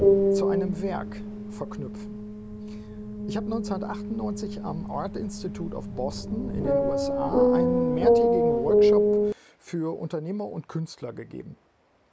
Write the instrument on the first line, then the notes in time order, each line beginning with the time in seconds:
tuba
0.00 G3
0.66 G#3
6.64 C#4
7.33 B3
8.00 A#3
8.66 G#3